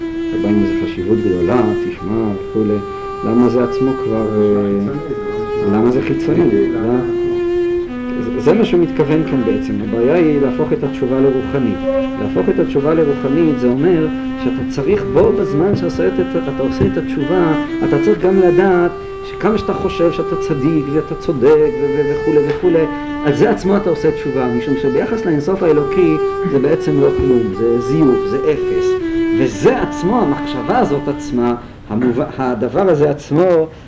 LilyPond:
\new Staff \with { instrumentName = "viola" } { \time 4/4 \tempo 4 = 61 e'4 f'4 g'2~ | g'4 gis'4 e'4 f'4 | b4 c'4 b4 c'4~ | c'4 b4 c'4 g4 |
c'4. d'8 e'8 f'8 g'4~ | g'2 a'4 d'4 | a'2 g'4 fis'4 | g'4 fis'8 e'8 d'2 | }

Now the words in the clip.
אתה בא עם איזו חשיבות גדולה, תשמע וכולי, למה זה עצמו כבר... אה, לא. למה זה חיצוני? זה זה מה שהוא מתכוון כאן בעצם, הבעיה היא להפוך את התשובה לרוחנית. להפוך את התשובה לרוחנית זה אומר שאתה צריך בו בזמן שאתה עושה את התשובה, אתה צריך גם לדעת שכמה שאתה חושב שאתה צדיק ואתה צודק וכולי וכולי, על זה עצמו אתה עושה תשובה, משום שביחס לאינסוף האלוקי זה בעצם לא כלום, זה זיוף, זה אפס. וזה עצמו, המחשבה הזאת עצמה, המוב... הדבר הזה עצמו,